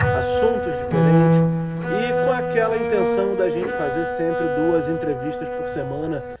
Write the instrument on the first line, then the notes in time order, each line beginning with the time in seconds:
double bass
0.00 B3
0.91 E3
1.82 B3
2.71 A#3
3.65 B3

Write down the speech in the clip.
assuntos diferentes, e com aquela intenção da gente fazer sempre duas entrevistas por semana,